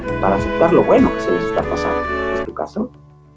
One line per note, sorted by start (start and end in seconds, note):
0.00 0.83 G#3
0.00 1.62 E4
0.00 0.82 B4
0.00 1.25 B4
0.82 1.63 A3
0.82 1.63 C#5
1.25 1.61 A4
1.61 2.04 B3
1.61 2.06 D4
1.61 2.02 G#4
1.61 2.45 D5
2.04 2.45 A3
2.04 2.45 C#4
2.04 2.44 F#4